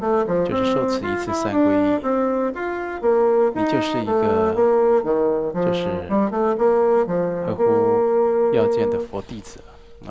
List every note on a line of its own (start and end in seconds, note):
0.00 0.25 A3
0.27 0.50 F3
0.50 1.00 C4
1.02 1.26 F4
1.26 1.51 E4
1.51 2.01 D4
2.02 2.52 C4
2.54 3.01 F4
3.01 3.52 A#3
3.54 4.05 D#4
4.05 4.54 A3
4.54 5.03 A#3
5.03 5.53 D#3
5.53 6.03 F3
6.09 6.30 G3
6.30 6.55 A3
6.57 7.06 A#3
7.06 7.57 F3
7.57 9.08 A#3